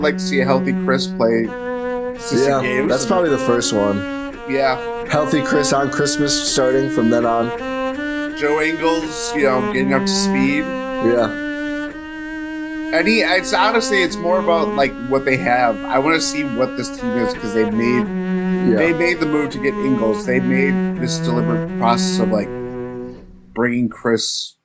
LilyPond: \new Staff \with { instrumentName = "cello" } { \time 4/4 \tempo 4 = 83 fis2 b4 ais8 gis8 | ais8 c'8 cis'4 ais4 c'4 | d'4 dis'4 ais8 c'8 d'8 dis'8~ | dis'8 ais8 gis8 g4 c'4 d'8~ |
d'8 dis'2 c'4 gis8~ | gis8 cis'2. b8 | ais8 gis8 fis4 b8 ais8 gis4 | fis4 e4 fis4 b,4 | }